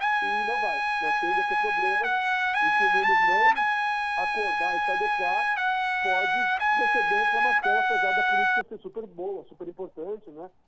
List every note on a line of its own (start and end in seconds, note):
0.00 2.03 G#5
2.04 2.54 F#5
2.54 3.02 G#5
3.02 3.53 A5
3.55 5.57 G#5
5.57 6.58 F#5
6.59 7.61 G#5
7.62 8.61 F#5